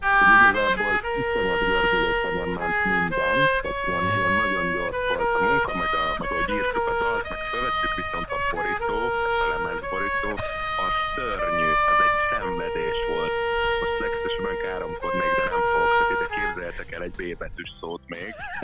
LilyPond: \new Staff \with { instrumentName = "oboe" } { \time 4/4 \tempo 4 = 116 g'4 c''8 gis'8 ais'2~ | ais'4 gis'4 c''4 cis''4~ | cis''4. b'8 ais'4 dis''4 | cis''8 b'8 ais'4 dis''2 |
cis''8 gis'8 ais'2 cis''4 | dis''2 d''2 | ais'1~ | ais'4 c''4 ais'4. gis'8 | }